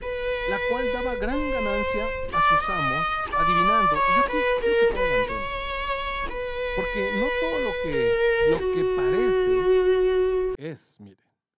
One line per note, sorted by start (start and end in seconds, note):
0.02 1.30 B4
1.30 2.29 C5
2.32 2.60 D5
2.60 3.26 D#5
3.32 3.94 D5
3.94 4.27 C#5
4.28 4.61 B4
4.61 4.94 A#4
4.95 5.28 B4
5.28 6.27 C#5
6.29 7.92 B4
7.92 8.58 A#4
8.59 10.55 F#4